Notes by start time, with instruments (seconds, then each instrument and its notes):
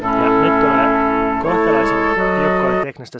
0.00 bassoon A2, clarinet C#4, oboe E4, flute A4
1.43 bassoon A3, clarinet E4, oboe A4, flute C#5
1.79 bassoon G#3
2.15 bassoon F#3, clarinet F#4, flute D#5